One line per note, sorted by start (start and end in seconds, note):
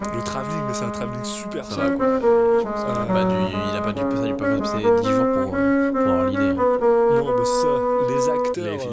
0.00 1.74 G#3
1.75 1.97 C#4
1.98 2.20 C4
2.21 2.63 A#3
2.63 3.07 G#3
3.07 3.50 F#3
3.51 3.93 G#3
3.93 4.37 C#3
4.40 4.58 C#4
4.58 4.80 G#3
4.82 5.02 A#3
5.02 5.46 C4
5.51 5.92 C#4
5.92 6.32 C4
6.32 6.54 C#4
6.57 6.78 B3
6.80 7.23 A#3
7.24 8.54 B3